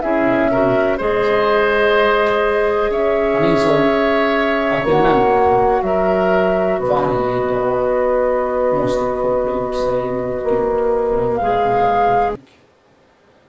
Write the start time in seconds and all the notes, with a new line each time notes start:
0.00 C#4 E4 G#4 E5
0.50 F#4 A#4
0.97 G#3 G#4 C5 D#5
2.89 C#4 C#5 E5
4.83 A#3 F#4 F#5
5.81 F#3 A#4 E5
6.78 B3 B4 D#5
10.43 A#3
11.34 F5
11.41 G#3 G#4